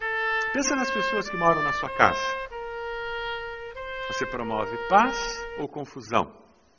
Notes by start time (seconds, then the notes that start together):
0.00 A4
0.63 C5
1.24 D5
1.86 C5
2.51 A#4
3.75 C5
4.41 A#4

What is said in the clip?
Pensa nas pessoas que moram na sua casa. Você promove paz ou confusão?